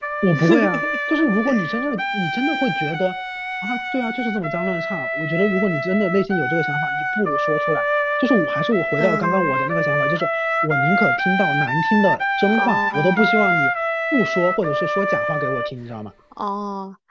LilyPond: \new Staff \with { instrumentName = "trumpet" } { \time 4/4 \tempo 4 = 122 d''1 | g''2 fis''2~ | fis''4 e''2.~ | e''8. fis''2 d''4~ d''16~ |
d''4.~ d''16 e''4 c''4 d''16~ | d''8. e''4 f''4 g''4 a''16~ | a''8. g''4 a''8 g''8 f''4~ f''16 | e''4.~ e''16 d''2~ d''16 | }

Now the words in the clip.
我不会啊，就是如果你真正你真的会觉得啊，对啊，就是这么脏乱差，我觉得如果你真的内心有这个想法，你不如说出来。就是我还是我回到刚刚嗯我的那个想法，就是我宁可听到难听的真话，我都不哦希望你不说或者是说假话给我听，你知道吗？哦，